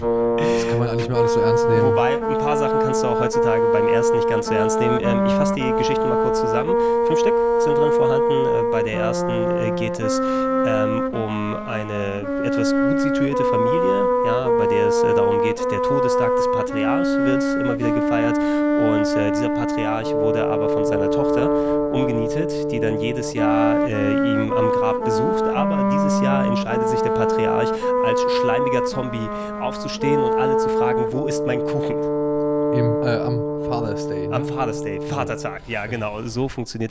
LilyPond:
\new Staff \with { instrumentName = "bassoon" } { \time 4/4 \tempo 4 = 54 ais,4 ais4 a4 ais4 | a8 g8 a4 ais2 | f4 c'4 gis4 cis'4 | b4 ais4 b4 cis'4 |
d'2 d2~ | d4 d'8 cis'8 b8 a8 g4 | a4 b4 gis4 a4 | d1 | }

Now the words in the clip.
das kann man auch nicht mehr alles so ernst nehmen. Wobei, ein paar Sachen kannst du auch heutzutage beim ersten nicht ganz so ernst nehmen. Ähm, ich fasse die Geschichten mal kurz zusammen. Fünf Stück sind drin vorhanden. Äh, bei der ersten äh, geht es ähm, um eine etwas gut situierte Familie, ja, bei der es äh, darum geht, der Todestag des Patriarchs wird immer wieder gefeiert und äh, dieser Patriarch wurde aber von seiner Tochter umgenietet, die dann jedes Jahr äh, ihm am Grab besucht, aber dieses Jahr entscheidet sich der Patriarch als schleimiger Zombie aufzustehen und alle zu fragen, wo ist mein Kuchen? Im, äh, am Father's Day. Ne? Am Father's Day, Vatertag, ja, genau. So funktioniert